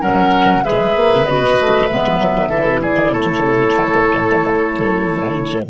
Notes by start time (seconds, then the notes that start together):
0.00 F#3 C#4 A#4 F#5
0.63 G#3 G#4 B4 E5
0.95 A#3
1.25 B3 F#4 D#5
1.60 A3
1.86 G#3 B3 E5
2.18 F#3
2.48 E3 E4 A4
2.81 G#4 D5
3.12 A3 A4 C#5